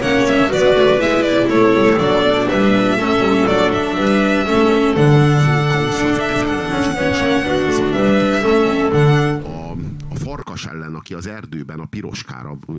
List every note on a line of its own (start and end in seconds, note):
0.00 0.50 A#3
0.00 0.48 C#4
0.00 0.50 C#5
0.00 0.26 F#5
0.27 0.52 E5
0.48 0.74 B3
0.48 0.98 F#4
0.48 1.47 B4
0.48 1.00 D5
0.74 0.99 A3
0.98 1.48 G#3
0.98 1.97 E4
0.98 1.22 E5
1.22 1.46 D5
1.47 1.74 A3
1.47 2.46 A4
1.47 1.98 C#5
1.74 1.83 G3
1.83 1.96 A3
1.97 2.46 F#3
1.97 2.98 D4
1.97 2.47 D5
2.46 2.97 G3
2.46 2.96 B4
2.46 3.46 E5
2.96 3.19 A3
2.96 3.47 C#4
2.96 3.95 A4
3.19 3.44 G3
3.46 3.96 F#3
3.46 4.45 D4
3.46 3.71 D5
3.71 4.95 E5
3.96 4.46 G3
3.96 4.46 B4
4.45 4.96 A3
4.45 4.95 C#4
4.45 6.94 A4
4.96 5.94 D3
4.96 6.94 D4
4.96 6.19 F#5
5.94 6.68 D4
6.19 6.44 E5
6.46 7.92 F#5
6.70 6.95 C#4
6.95 7.18 B3
6.95 7.43 C#4
6.95 7.45 C#5
7.18 7.43 A#3
7.43 7.67 B3
7.43 8.41 D4
7.43 7.94 F#4
7.67 7.92 A3
7.92 8.43 G3
7.92 8.41 B4
7.92 8.91 E5
8.41 8.92 A3
8.41 8.91 C#4
8.41 9.40 A4
8.91 9.41 D3
8.91 9.41 D4
8.91 9.42 F#5